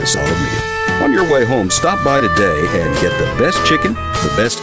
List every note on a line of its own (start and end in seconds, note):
0.00 1.67 A4
1.68 2.80 D5
2.80 3.34 C5
3.34 3.90 D5
3.94 4.49 D#5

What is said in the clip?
a solid meal. On your way home, stop by today and get the best chicken, the best